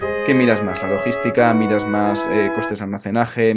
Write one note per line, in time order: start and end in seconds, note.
0.00 0.67 G#3
0.00 1.36 G#4
0.00 0.69 C5
0.00 0.66 D#5
0.68 1.37 C#4
0.68 1.37 C#5
0.68 1.36 E5
1.36 2.04 D#4
1.36 2.04 F#4
1.36 2.72 B4
1.36 2.04 F#5
2.04 2.72 E4
2.04 2.72 G#5